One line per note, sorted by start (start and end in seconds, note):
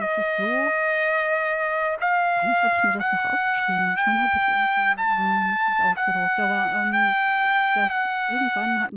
0.00 1.97 D#5
2.00 2.99 F5
2.99 3.97 F#5
3.97 4.95 G5
4.97 5.96 A5
5.96 6.92 F#5
6.92 7.89 G5
7.89 8.87 F#5